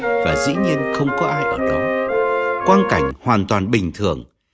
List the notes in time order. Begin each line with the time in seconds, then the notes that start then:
0.00 A#3 A#4 C#5 F5
0.28 G#4
0.52 C4 G4 C5 D#5
0.77 A#4
1.06 C#4 F4 G#4 F5
1.34 A#4
1.55 C4 G4 C5 D#5
2.08 A3 F4 F5
2.59 A#3 A#4 C#5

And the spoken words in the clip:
và dĩ nhiên không có ai ở đó. Quang cảnh hoàn toàn bình thường,